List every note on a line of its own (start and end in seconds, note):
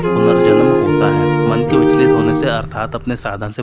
0.00 0.42 F3
0.00 0.85 C4
0.00 1.64 F4
0.00 0.85 G#4
0.42 0.81 D#3
0.81 1.63 D3
0.81 2.49 A#3
0.81 1.67 A#4
1.64 2.50 D#3
1.64 2.47 D#4
1.64 2.49 G4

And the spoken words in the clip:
पुनर्जन्म होता है। मन के विचलित होने से अर्थात अपने साधन से